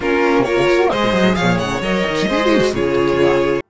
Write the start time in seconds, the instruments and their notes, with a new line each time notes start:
0.00 cello A#3, viola C#4, violin F4 A#4
0.43 viola F4, violin A#4 C#5
0.90 cello G#3, viola G#4, violin C5 D#5
1.13 cello F#3
1.35 cello F3, violin C#5 F5
1.58 cello C#3, violin F#5
1.81 cello F#3, viola A#4, violin D#5
2.07 cello D#3
2.27 cello G#3, viola G#4, violin C5
2.50 viola F#4
2.72 cello C#3, viola F4, violin G#4 C#5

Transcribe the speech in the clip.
これおそらくですそのティベリウスの時は